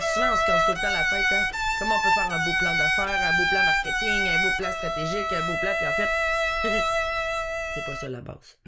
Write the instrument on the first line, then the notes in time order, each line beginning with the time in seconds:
violin
0.00 E5
0.75 F#5
1.52 A5
2.29 F#5
3.07 G5
3.84 F#5
4.62 E5